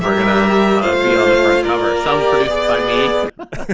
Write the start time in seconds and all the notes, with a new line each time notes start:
0.00 G3 G4 A#4 E5
0.81 A3 F4 C5 F5
1.62 A#3 A#4 D5
2.06 G4
2.43 B3 G#4 D5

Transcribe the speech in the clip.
were gonna uh, be on the front cover. Some produced by me, uh,